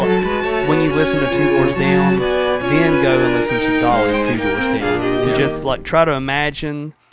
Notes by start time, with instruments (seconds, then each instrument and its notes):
0.00 cello F#3, viola F#4, violin A4 A5
0.22 cello G#3, violin B4
0.43 cello A3, violin C#5
0.66 cello B3
0.89 cello C#4, violin G#5
1.29 cello C#3, viola F4
1.73 cello F#3, viola F#4, violin A5
2.17 cello B3, violin D5 G#5
2.60 cello C#4, viola F4, violin C#5
2.85 violin B4
3.06 cello D4, violin A#4
3.47 cello D#4, viola D#4, violin G5
3.89 cello G#3, violin C5 F5
4.12 violin G5
4.25 violin G#5
4.36 cello A#3, violin A#4 G5
4.56 viola C4
4.78 cello A#2, viola D4, violin G#4 F5
4.99 violin G4 D#5
5.23 cello D#3, viola A#3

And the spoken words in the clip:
like, when you listen to Two Doors Down, then go and listen to Dolly's Two Doors Down, and Yeah. just like try to imagine